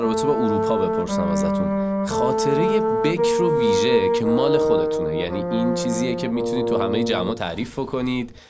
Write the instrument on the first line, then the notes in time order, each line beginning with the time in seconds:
bassoon
0.00 A3
1.06 G3
2.09 A3
3.16 A#3
4.21 D#3
5.27 F3
6.32 A#2